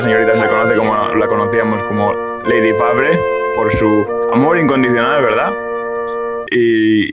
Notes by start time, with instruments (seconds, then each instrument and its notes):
0.00 tuba A3, trombone F4, horn C5, trumpet F5
0.78 tuba A#3, horn A#4, trumpet D5
2.43 tuba A3, horn C5, trumpet C5
4.05 tuba A#3, horn A#4, trumpet D5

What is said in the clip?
señorita se le Madre conoce como mía. la conocíamos como Lady Fabre por su amor incondicional, ¿verdad? Y,